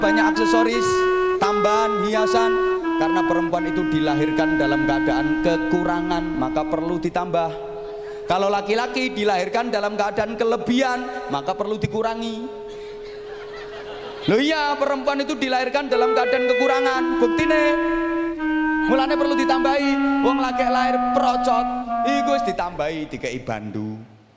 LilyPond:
\new Staff \with { instrumentName = "clarinet" } { \time 4/4 \tempo 4 = 85 dis'8 e'8 fis'4 gis'4 fis'4 | e'4 dis'2.~ | dis'2 gis'2~ | gis'1~ |
gis'1~ | gis'2~ gis'8 a'8 b'4 | e'2 dis'4 e'4 | cis'4 b2 ais4 | }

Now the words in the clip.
banyak aksesoris, tambahan, hiasan? Karena perempuan itu dilahirkan dalam keadaan kekurangan, maka perlu ditambah. Kalau laki-laki dilahirkan dalam keadaan kelebihan, maka perlu dikurangi. Loh iya, perempuan itu dilahirkan dalam keadaan kekurangan. Bukti nih, Mulane perlu ditambahi wong lagi lahir procot iku ditambahi dikei bandu,